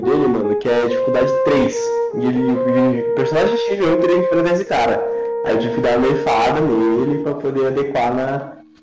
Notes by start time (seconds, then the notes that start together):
0.02 F#4
0.41 G#4
0.66 A#4
0.87 C5
1.71 A#4
2.10 G#4
2.34 A#4
2.53 C5
2.94 A#4
3.80 C5
4.66 A#4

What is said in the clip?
dele, mano, que é dificuldade 3. E ele, o personagem nível 1 teria que enfrentar esse cara. Aí eu tive que dar uma nerfada nele pra poder adequar na,